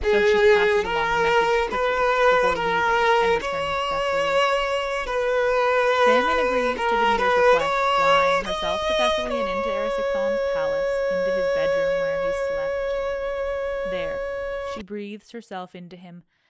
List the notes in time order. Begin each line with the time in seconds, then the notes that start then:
0.03 G#4
0.84 A#4
1.71 B4
2.55 A#4
3.41 C#5
5.06 B4
6.77 A#4
7.18 B4
7.59 C#5
8.45 D#5
9.30 C#5